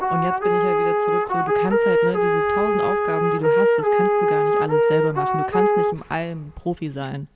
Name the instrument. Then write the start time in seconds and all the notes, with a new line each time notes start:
trombone
0.00 F#4
0.41 G#4
1.29 F#4
1.47 G#4
1.70 A#4
2.13 G#4
3.42 A#4
3.83 G#4
4.68 A#4
5.15 F#4
5.52 G#4